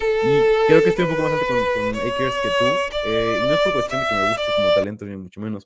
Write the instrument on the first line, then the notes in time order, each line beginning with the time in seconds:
violin
0.00 A4
0.96 B4
1.94 C#5
2.91 D5
3.90 E5
4.37 D5